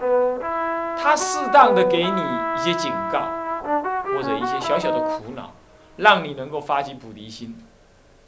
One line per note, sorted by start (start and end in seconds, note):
0.00 0.40 B3
0.40 1.19 E4
1.19 1.59 F#4
1.61 2.01 B3
2.02 3.63 E4
3.64 3.84 D4
3.84 4.04 F#4
4.05 4.21 G4
4.21 4.40 C#4
4.40 4.61 F#4
4.63 4.81 E4
4.81 5.21 D#4